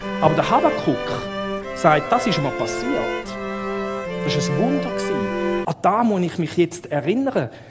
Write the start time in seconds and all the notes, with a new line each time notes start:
0.00 G3 G4 B4 D5
0.40 A3 C5
0.80 B3 D5
1.22 G3
1.62 C4 C5 E5
2.02 B3
2.41 A3 F4 F5
2.82 B4
3.23 G3 G4 C5 E5
4.04 F3 A4 D5
4.85 G3 G4 B4
5.29 F4